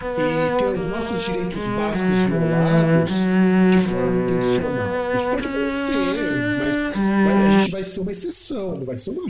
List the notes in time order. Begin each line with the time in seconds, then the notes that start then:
0.01 B3
0.75 A#3
1.54 G#3
1.94 F#3
2.30 E3
3.09 F#3
3.86 B2
4.61 B3
5.40 C#4
6.15 D4
6.94 G3